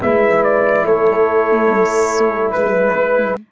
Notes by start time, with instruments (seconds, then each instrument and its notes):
0.00 tuba G#3, trombone E4, horn B4, trumpet E5
0.43 trumpet D5
0.84 tuba A3, horn A4, trumpet C#5
2.50 tuba G#3, trumpet B4, horn B4